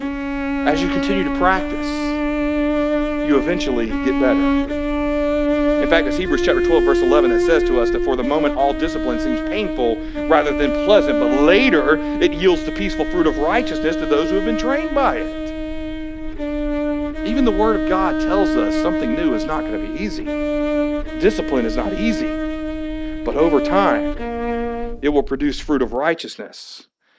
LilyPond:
\new Staff \with { instrumentName = "viola" } { \time 4/4 \tempo 4 = 77 cis'2 d'2~ | d'4 cis'4 d'2 | f'2~ f'8 d'8 dis'4~ | dis'4 d'2. |
dis'1~ | dis'4 d'4 dis'2~ | dis'2 d'4 dis'4~ | dis'2 d'4 ais4 | }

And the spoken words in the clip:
as you continue to practice, you eventually get better. In fact, it's Hebrews chapter 12, verse 11 that says to us that for the moment all discipline seems painful rather than pleasant, but later it yields the peaceful fruit of righteousness to those who have been trained by it. Even the Word of God tells us something new is not going to be easy. Discipline is not easy, but over time, it will produce fruit of righteousness